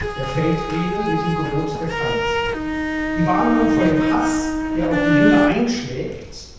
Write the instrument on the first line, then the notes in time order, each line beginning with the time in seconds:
cello
0.01 G#4
1.90 A#4
2.53 D#4
4.91 D4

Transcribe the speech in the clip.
der Feldrede mit dem Gebot der Feindesliebe. Die Warnung vor dem Hass, der auf die Jünger einschlägt,